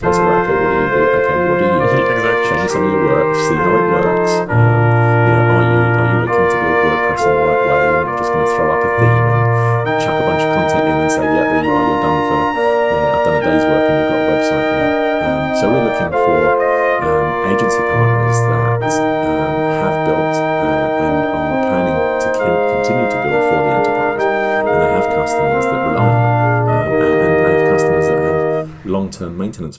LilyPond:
<<
  \new Staff \with { instrumentName = "trumpet" } { \time 4/4 \tempo 4 = 67 c''2 d''4 c''4~ | c''4 ais'2 d''4 | f''4 d''2 g''4~ | g''8 gis''8 ais''2 g''4~ |
g''2 f''8 dis''8 d''4~ | d''4 g''2.~ | g''4 f''2 g''8 f''8~ | f''4.~ f''16 dis''2~ dis''16 | }
  \new Staff \with { instrumentName = "horn" } { \time 4/4 a'8 ais'8 c''4. ais'4. | a'4 f'2 ais'4 | c''4 ais'2.~ | ais'2 d''4 dis''4~ |
dis''4. d''8 c''4 ais'4~ | ais'1 | c''2 ais'2~ | ais'4. gis'8 g'2 | }
  \new Staff \with { instrumentName = "trombone" } { \time 4/4 f'2. g'4 | f'8 dis'8 d'2 f'4~ | f'2. dis'4~ | dis'4 f'4 ais'2~ |
ais'4 dis'4 f'2~ | f'4 dis'2.~ | dis'2 d'4 dis'4~ | dis'8 c'8 d'4 ais2 | }
  \new Staff \with { instrumentName = "tuba" } { \time 4/4 f8 g8 a8 f8 ais4 dis4 | f4 ais,2 ais4 | a4 ais4 ais,4 dis4 | dis'4 d'4 ais4 dis'4~ |
dis'8 d'8 c'8 ais8 a4 ais4 | ais,4 dis2 dis'8 d'8 | c'8 ais8 gis4 ais8 gis8 g8 gis8 | ais4 ais,4 dis2 | }
>>